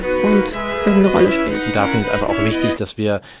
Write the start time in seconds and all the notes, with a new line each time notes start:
0.00 B3 D#4 F#4 B4
0.29 A#3
0.51 G#3 G#4 B4 E5
0.76 A#3
1.02 B3 F#4 D#5
1.26 C#4 E4 E5
1.49 D#4 F#5
1.73 C#4 E4 A#4
2.01 D#4 B4
2.27 C#4 E4 C#5 E5
2.50 B3 D#5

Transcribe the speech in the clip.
und irgendeine Rolle spielt. Und da finde ich es einfach auch wichtig, dass wir